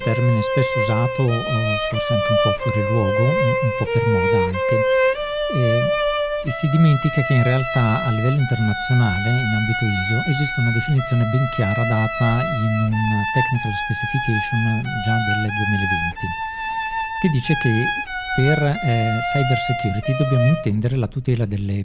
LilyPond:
\new Staff \with { instrumentName = "violin" } { \time 4/4 \tempo 4 = 93 c''2 dis''4 d''4 | c''2 ais'4 c''4 | d''2 e''2~ | e''4 fis''2.~ |
fis''4 e''2. | a''4 gis''2 fis''4 | gis''4 a''2 gis''4 | fis''4 f''2 dis''4 | }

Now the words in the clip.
termine spesso usato, forse anche un po' fuori luogo, un po' per moda anche. E e si dimentica che in realtà a livello internazionale, in ambito ISO, esiste una definizione ben chiara data in un Technical Specification già del 2020, che dice che per eh, cyber security dobbiamo intendere la tutela delle